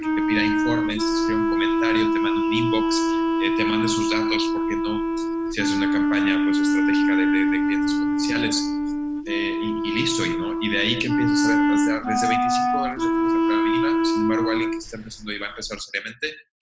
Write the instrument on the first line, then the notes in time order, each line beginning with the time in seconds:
clarinet
0.00 D#4
0.94 E4
5.56 D4
9.23 E4
11.06 D4
12.01 B3
12.97 E4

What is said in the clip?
que te pida informes, te escriba un comentario, te mande un inbox, eh, te mande sus datos, porque no? Si haces una campaña pues estratégica de, de, clientes potenciales. Eh, y, listo, y, ¿no? y de ahí que empiezas a ver, desde, 25 dólares yo creo que es la prueba mínima, sin embargo, alguien que está empezando y va a empezar seriamente,